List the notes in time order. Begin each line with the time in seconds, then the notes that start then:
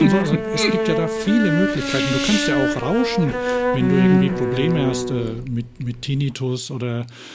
0.00 G3
0.25 A3
1.26 D4
1.78 C#4
2.30 D4
2.77 A#3
3.31 B3
3.79 F#3
4.31 B2